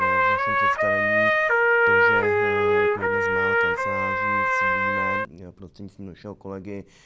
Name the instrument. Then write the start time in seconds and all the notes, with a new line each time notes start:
trumpet
0.00 C5
0.36 C#5
0.77 D#5
1.49 A#4
2.22 G#4
3.01 A#4
3.77 C5